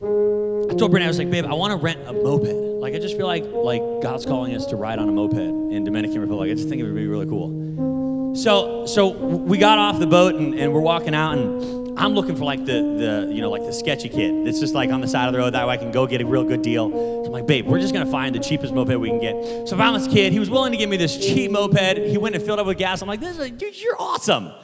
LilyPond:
\new Staff \with { instrumentName = "tuba" } { \time 4/4 \tempo 4 = 85 gis4 f4 cis4 gis4~ | gis4 ais4 c'8 cis'8 dis'4~ | dis'4 dis2 c'4 | ais4 c'8 d'8 dis'4 ais4 |
b4 c'4 d'4 ais4 | dis'4 c'4 cis'4 dis'4 | ais4 c'4 cis'8 c'8 ais4 | c'4 cis'4 g4 gis4 | }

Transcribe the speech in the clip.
I told Brittany, I was like, babe, I want to rent a moped. Like, I just feel like, like God's calling us to ride on a moped in Dominican Republic. I just think it would be really cool. So, so we got off the boat and, and we're walking out, and I'm looking for like the, the, you know, like the sketchy kid that's just like on the side of the road. That way I can go get a real good deal. So I'm like, babe, we're just gonna find the cheapest moped we can get. So I found this kid. He was willing to give me this cheap moped. He went and filled up with gas. I'm like, this is, dude, you're awesome.